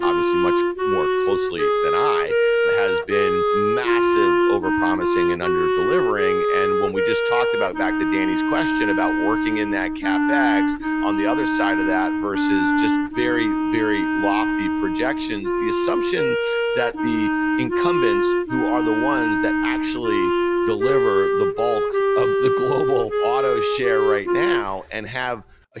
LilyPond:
\new Staff \with { instrumentName = "clarinet" } { \time 4/4 \tempo 4 = 78 f'4 fis'4 gis'4 ais'4 | gis'4 f'4 dis'8 f'8 fis'4 | gis'4 ais'4 dis'2~ | dis'4 d'4 dis'2 |
d'4 dis'2. | f'4 ais'4 dis'4 f'4 | dis'2 f'4 g'4 | gis'8 g'4. gis'4 g'8 f'8 | }